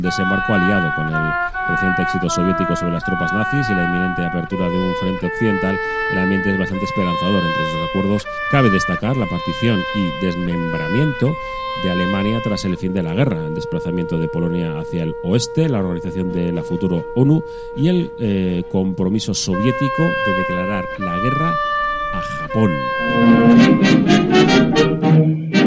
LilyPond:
\new Staff \with { instrumentName = "oboe" } { \time 4/4 \tempo 4 = 80 fis'4. f'8 fis'4 e'4 | fis'2 b'4 a'4~ | a'4 c''2 d''4 | c''2 b'4 c''4~ |
c''4 ais'2.~ | ais'1~ | ais'2 c''2 | d''2 c''2 | }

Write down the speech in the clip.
desembarco aliado con el reciente éxito soviético sobre las tropas nazis y la inminente apertura de un frente occidental. El ambiente es bastante esperanzador entre esos acuerdos. Cabe destacar la partición y desmembramiento de Alemania tras el fin de la guerra, el desplazamiento de Polonia hacia el oeste, la organización de la futuro ONU y el eh, compromiso soviético de declarar la guerra a Japón.